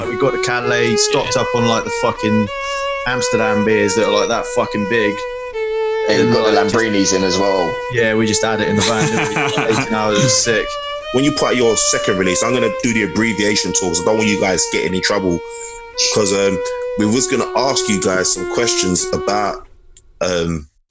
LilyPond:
\new Staff \with { instrumentName = "violin" } { \time 4/4 \tempo 4 = 98 fis'4 gis'4 b'4 ais'8 b'8 | cis''4 b'4 ais'4 b'4~ | b'4 a'2 b'4~ | b'4 a'2. |
ais'8 c''8 d''4 dis''4 d''4 | c''4 ais'2.~ | ais'2 b'2 | fis'2 f'4 fis'4 | }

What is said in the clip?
Like, we got to Calais, stocked up on like the fucking Amsterdam beers that are like that fucking big. And And, we got the like, just- in as well. Yeah, we just had it in the van. Didn't we? Like, 18 hours, it was sick. When you put out your second release, I'm gonna do the abbreviation talks. I don't want you guys getting in trouble because um, we was gonna ask you guys some questions about um,